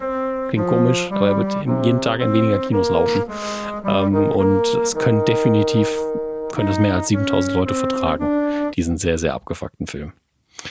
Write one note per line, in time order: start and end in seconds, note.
0.00 0.53 C4
0.56 1.09 F3
1.09 1.64 G3
1.65 2.18 C3
2.18 2.71 C4
2.71 3.26 A#3
3.27 3.82 G#3
3.83 4.10 G3
4.11 4.37 D#3
4.37 4.91 A#3
4.93 6.55 D#3
6.55 7.09 D#4
7.12 7.64 C#4
7.64 8.18 C4
8.18 8.73 D4